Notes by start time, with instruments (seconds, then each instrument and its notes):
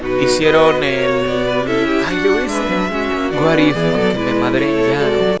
0.00 cello B2, viola D#4, violin F#4 B4
0.41 cello B3, viola F#4, violin B4 D#5
0.81 cello A#3, violin C#5
1.26 cello B3, violin D5
1.45 violin B4
1.66 cello C#4, viola E4, violin A4 E5
1.86 violin G4
2.07 viola D4, cello D4, violin F#4 F#5
2.46 cello G#3, violin B4 E5
2.68 cello F#3
2.88 cello G#3, viola C#4, violin F#4
3.13 cello A#3
3.30 cello B3, viola D4, violin D5
3.54 viola C#4
3.73 cello E3, viola B3, violin G#4
3.94 cello F#3, violin A4
4.14 cello G#3, viola E4, violin B4
4.56 cello A3, violin A4 C#5
4.97 cello G#3, viola F#4, violin D5
5.19 cello F#3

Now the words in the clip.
Hicieron el. Ay, le voy a decir. What if. Aunque me madren ya.